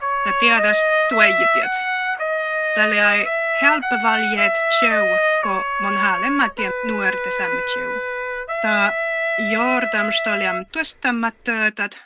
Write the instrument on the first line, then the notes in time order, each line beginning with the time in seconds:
trumpet
0.00 C#5
0.56 D#5
1.10 E5
1.62 F#5
2.19 D#5
3.24 E5
3.81 F#5
4.37 E5
4.90 D#5
5.43 C#5
6.57 B4
8.47 E5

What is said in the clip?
Da tiedäst tuejutiet. Tälle ai helppevaljet tjeu, ko mon häälemmat ja nuorte samme tjeu. Ta jordamstoliam tuostammat töötät